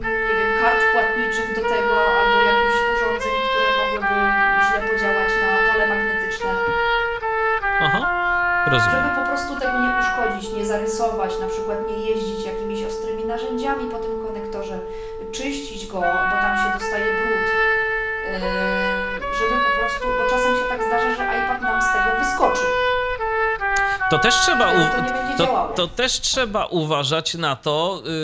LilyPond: \new Staff \with { instrumentName = "oboe" } { \time 4/4 \tempo 4 = 75 a'2 ais'2 | c''4 g'4 a'2 | ais'4 a'8 g'8 f'2 | fis'4 a'2.~ |
a'1 | fis'4 a'2 b'4 | cis''4 b'4 a'8 g'8 fis'4 | b'4 a'8 g'8 fis'2 | }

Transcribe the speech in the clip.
nie wiem, kart płatniczych do tego albo jakichś urządzeń, które mogłyby źle podziałać na pole magnetyczne, Aha, rozumiem. żeby po prostu tego nie uszkodzić, nie zarysować, na przykład nie jeździć jakimiś ostrymi narzędziami po tym konektorze, czyścić go, bo tam się dostaje brud. Yy, żeby po prostu, bo czasem się tak zdarza, że iPad nam z tego wyskoczy. To też trzeba, to to, to też trzeba uważać na to,